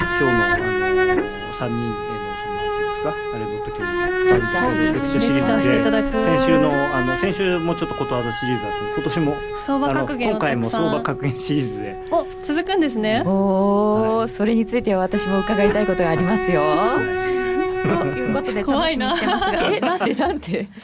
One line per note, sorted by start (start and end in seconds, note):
0.00 0.58 F4
0.58 1.17 F#4
1.19 3.80 G#4
3.80 4.07 F4
4.07 4.36 F#4
4.37 4.65 F4
4.65 4.94 D#4
4.96 6.12 C#4
6.12 6.70 C4
6.70 7.28 F4
7.28 10.18 G#4
10.18 15.12 F#4
15.12 15.71 G#4
15.71 18.62 F#4